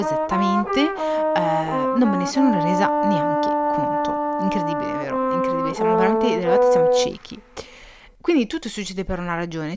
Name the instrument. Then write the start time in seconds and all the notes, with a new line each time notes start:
trombone
0.00 D#4
0.30 F4
0.66 G4
0.98 D#4
1.70 C4
2.01 C#4
2.34 D4
5.07 C4
5.77 A3
6.42 B3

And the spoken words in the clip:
esattamente, eh, non me ne sono resa neanche conto. Incredibile, vero? Incredibile, siamo veramente, delle volte siamo ciechi. Quindi tutto succede per una ragione.